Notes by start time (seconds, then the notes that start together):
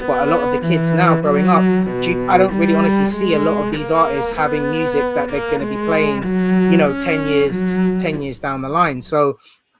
0.00 B3
0.62 E3
1.23 F#3
1.85 B2
2.50 G3
3.11 G#3
3.75 A#3
4.35 B3
5.29 A#3
5.59 G#3
6.23 F#3
6.85 C#4
7.50 F#3